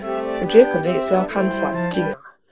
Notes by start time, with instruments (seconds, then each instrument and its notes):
0.00 cello A3, horn C4, saxophone G4, clarinet E5
0.24 clarinet D5
0.41 cello B3, horn D4, clarinet G5
0.85 cello C4, horn C4, clarinet E5
1.09 cello B3, horn D4
1.29 cello A3, horn E4, saxophone C5, clarinet G5
1.52 cello G3
1.72 cello F3, clarinet A5
1.90 cello G3, horn D4, saxophone B4, clarinet G5